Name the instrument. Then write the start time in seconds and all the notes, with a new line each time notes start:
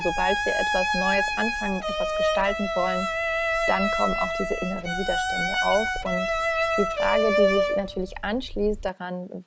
violin
0.00 G#5
1.82 D#5
2.44 E5
4.83 F#5
6.05 E5
6.96 D5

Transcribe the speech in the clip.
sobald wir etwas Neues anfangen, etwas gestalten wollen, dann kommen auch diese inneren Widerstände auf. Und die Frage, die sich natürlich anschließt daran,